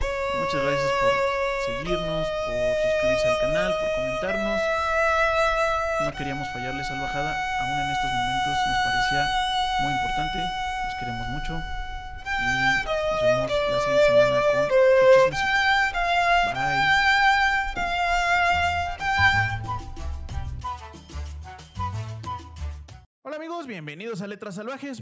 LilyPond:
\new Staff \with { instrumentName = "violin" } { \time 4/4 \tempo 4 = 98 cis''2. dis''4~ | dis''2. e''4~ | e''2 fis''2~ | fis''1~ |
fis''1 | g''4 dis''4 d''2 | c''4 g''4 f''4 g''4~ | g''4 f''2 g''4 | }